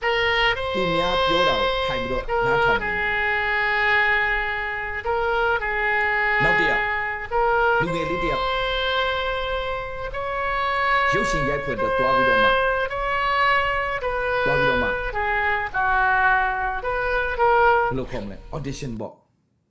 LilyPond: \new Staff \with { instrumentName = "oboe" } { \time 4/4 \tempo 4 = 107 ais'4 c''2. | ais'4 gis'2.~ | gis'4 ais'4 gis'2~ | gis'4 ais'4 c''2~ |
c''2 cis''2~ | cis''4 c''2 cis''4~ | cis''4 b'2 gis'4 | fis'2 b'4 ais'4 | }